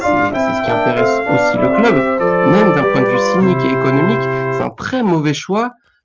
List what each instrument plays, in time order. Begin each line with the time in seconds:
0.00 tuba D4, trombone F4, horn D5, trumpet F5
0.31 tuba C4, trombone E4, horn E5, trumpet G5
0.65 tuba A#3, trombone D4
0.94 tuba A3, trombone C4, trumpet F5
1.24 tuba B3, trombone D4, horn D5
1.55 tuba C4, trombone E4, trumpet E5
1.72 trombone F4
1.86 trombone G4, horn C5
2.19 tuba F3, trombone A4, trumpet D5
2.80 tuba G3, trombone G4, horn B4
3.12 trombone F4
3.40 tuba C3, trombone E4, horn G4, trumpet C5